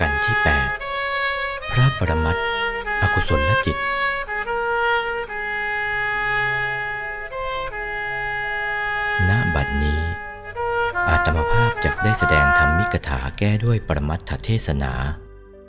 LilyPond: \new Staff \with { instrumentName = "oboe" } { \time 4/4 \tempo 4 = 148 gis'2 cis''2 | dis''4 ais'2 gis'4 | c''4 cis''4. gis'8 ais'4~ | ais'4 gis'2.~ |
gis'2 c''4 gis'4~ | gis'1~ | gis'2 ais'4 f'4 | ais'4 gis'8 fis'8 f'2 | }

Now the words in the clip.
กันที่ 8 พระปรมัตถ์ อกุศลจิตณ บัดนี้อาตมาภาพจักได้แสดงธรรมิกถาแก้ด้วยปรมัตถเทศนา